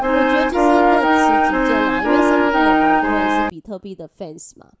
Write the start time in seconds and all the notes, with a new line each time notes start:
0.00 C4 D#4 C5 G#5
0.51 D4 F4 A#4 F5
1.00 D#4 G5
1.50 C4 C5 G#5
2.03 D4 F4 A#4
2.50 D#4 G5
3.02 G#3 C5 G#5